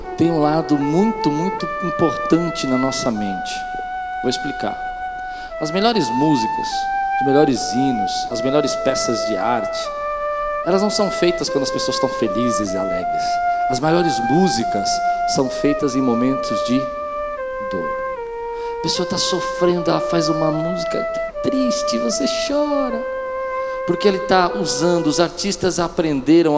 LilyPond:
\new Staff \with { instrumentName = "flute" } { \time 4/4 \tempo 4 = 76 fis'4 a'4 d''4 e''4 | fis''2. e''8 a''8~ | a''8 g''4 fis''4 e''4.~ | e''8 d''4 e''4 c''4 d''8 |
e''8 f''4 g''4 f''4 dis''8 | d''2 c''4 ais'4 | c''4 d''4 e''4 d''4 | e''8 d''8 c''2 b'4 | }